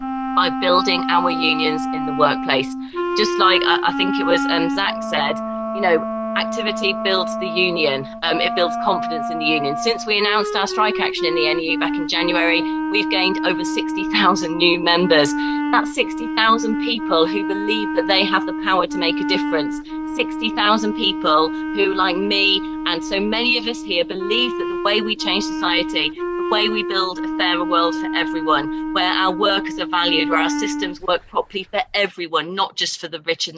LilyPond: \new Staff \with { instrumentName = "clarinet" } { \time 4/4 \tempo 4 = 62 c'2. f'4 | cis'4 a2.~ | a8 ais2 gis'8 fis'8 f'8 | d'8 dis'2. d'8~ |
d'8 dis'8 d'8 dis'2 d'8~ | d'8 dis'2.~ dis'8~ | dis'4 f'4 dis'4 f'4 | dis'2. d'4 | }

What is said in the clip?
by building our unions in the workplace. Just like I, I think it was um, Zac said, you know, activity builds the union. Um, it builds confidence in the union. Since we announced our strike action in the NEU back in January, we've gained over 60,000 new members. That's 60,000 people who believe that they have the power to make a difference. 60,000 people who, like me and so many of us here, believe that the way we change society, the way we build a fairer world for everyone, where our workers are valued, where our systems work properly for everyone, not just for the rich and